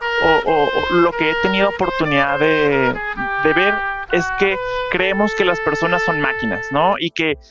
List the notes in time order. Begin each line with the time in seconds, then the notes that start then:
0.00 A#4
0.46 C5
1.11 A#4
1.81 C5
2.04 D5
2.27 C5
2.71 A#4
2.94 G#4
3.16 G4
4.08 F#4
4.50 B4
4.97 A4